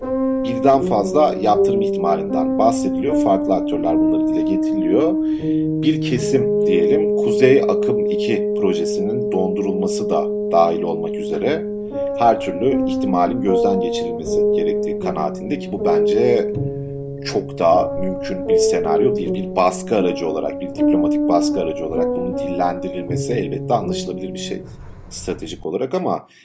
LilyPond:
\new Staff \with { instrumentName = "tuba" } { \time 4/4 \tempo 4 = 78 c'4 fis4 g4 c'4 | d'4 dis'2 dis4 | gis1~ | gis2.~ gis8 cis'8~ |
cis'8 c'4 ais4 gis4 fis8~ | fis8 gis4 cis4. cis'4 | a8 gis8 fis4 cis'4 d'4 | cis'8 b8 cis'4 cis4 fis4 | }